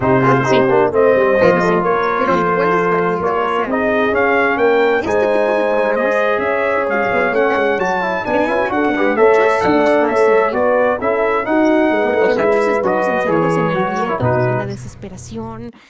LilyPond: <<
  \new Staff \with { instrumentName = "trumpet" } { \time 4/4 \tempo 4 = 131 c''2 dis''2 | cis''4 c''2 cis''4 | dis''4 f''4 g''4 gis''4~ | gis''4 dis''4 e''4 f''4 |
fis''4 a''4 gis''4 fis''4 | e''4 fis''4 e''4 d''4 | e''4 fis''2 e''4 | dis''4 cis''2 b'4 | }
  \new Staff \with { instrumentName = "horn" } { \time 4/4 g'8 gis'8 g'4 c''4. a'8 | ais'4 a'2 ais'4 | gis'2 ais'4 c''4~ | c''2 cis''2~ |
cis''2 b'4 a'8 b'8 | cis''4 d''4 cis''4 b'4 | a'4 fis'4 b'2~ | b'2~ b'8 ais'8 fis'4 | }
  \new Staff \with { instrumentName = "trombone" } { \time 4/4 dis'8 f'8 dis'8 d'8 c'4 f'4~ | f'1 | dis'4 cis'2 dis'4~ | dis'4 gis'2. |
cis'4 fis'8 e'8 d'8 e'8 fis'8 g'8 | a'2. fis'4 | e'4 dis'2 e'4 | fis'4 gis'4 fis'8. e'16 dis'4 | }
  \new Staff \with { instrumentName = "tuba" } { \time 4/4 c4 c'8 ais8 a8 g8 f4 | ais4 f2 ais4 | c'4 cis'4 ais4 gis4~ | gis2 cis'4. b8 |
a8 gis8 fis4 b8 cis'8 d'4 | a4 d'4 a4 b4 | cis'4 dis'4 gis8 a8 gis4 | fis4 e4 fis4 b,4 | }
>>